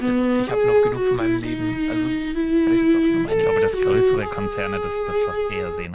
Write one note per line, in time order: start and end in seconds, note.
0.00 0.47 B3
0.47 0.94 G#4
0.94 1.18 F#4
1.18 1.42 E4
1.43 2.34 D#4
2.34 3.27 E4
3.27 3.73 A4
3.73 4.20 F#4
4.22 5.86 G#4